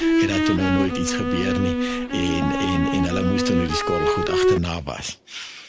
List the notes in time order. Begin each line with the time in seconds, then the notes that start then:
0.00 E4
0.29 D#4
0.58 C#4
0.88 B3
2.09 C#4
3.09 B3
3.69 G#4
4.27 F#4